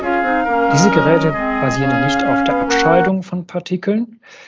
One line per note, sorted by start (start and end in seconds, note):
0.00 0.22 C#4
0.00 0.24 F4
0.00 0.44 G#4
0.00 0.89 F5
0.22 0.44 C4
0.22 0.46 D#4
0.44 0.68 A#3
0.44 1.34 C#4
0.44 1.32 A#4
0.68 0.89 G#3
0.89 1.32 F#3
0.89 1.77 D#5
1.32 1.76 G#3
1.32 1.77 C4
1.32 2.65 G#4
1.77 2.22 C#3
1.77 3.08 C#4
1.77 2.67 F5
2.22 2.44 C#4
2.47 2.66 B3
2.66 3.08 A#3
2.66 3.08 F#4
2.66 3.08 F#5